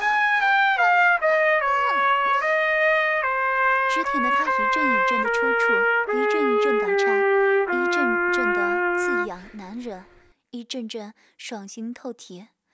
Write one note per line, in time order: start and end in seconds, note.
0.00 0.41 G#5
0.41 0.77 G5
0.77 1.18 F5
1.21 1.61 D#5
1.61 2.41 C#5
2.41 3.22 D#5
3.22 4.03 C5
4.04 4.44 C#5
4.46 5.24 C5
5.24 6.05 A#4
6.07 6.86 G#4
6.86 7.67 G4
7.68 9.30 F4